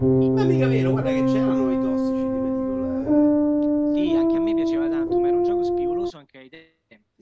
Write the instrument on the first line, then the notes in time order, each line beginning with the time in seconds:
tuba
0.00 C3
1.01 C4
3.06 D4
4.05 E4
5.10 F4